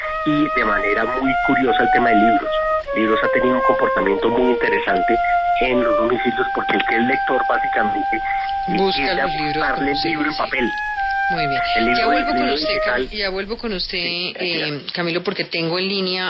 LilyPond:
\new Staff \with { instrumentName = "flute" } { \time 4/4 \tempo 4 = 148 dis''2. f''4 | fis''4 f''4 dis''4 cis''4 | c''2 ais'2 | f''2 d''4 g''4~ |
g''1~ | g''1~ | g''2 gis''4 g''4 | f''2. dis''4 | }